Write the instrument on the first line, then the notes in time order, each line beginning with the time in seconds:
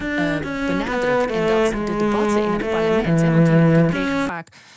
cello
0.00 D4
0.43 C#4
0.87 B3
1.28 A3
1.73 G#3
2.61 A3
3.05 E3
3.92 C#4